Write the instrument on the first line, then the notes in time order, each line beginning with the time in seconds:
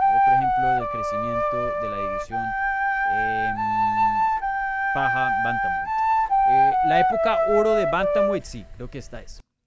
flute
0.00 G5
0.41 F#5
0.79 D5
2.30 G5
3.55 A5
4.40 G5
5.85 A5
6.29 G5
6.71 F#5
7.11 E5
7.98 D5